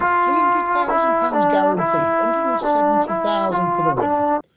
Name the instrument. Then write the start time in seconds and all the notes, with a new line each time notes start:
trombone
0.00 F4
0.88 E4
1.32 D4
1.78 E4
2.62 D4
3.07 E4
3.51 F4
4.00 D4